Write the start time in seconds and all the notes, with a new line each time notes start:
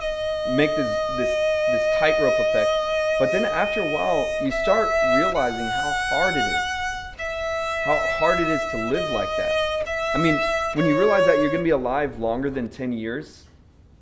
0.00 D#5
4.50 E5
5.34 F#5
7.18 E5
8.93 D#5
9.85 E5
10.77 C#5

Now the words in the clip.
make this this this tightrope effect, but then after a while you start realizing how hard it is. How hard it is to live like that. I mean, when you realize that you're going to be alive longer than 10 years,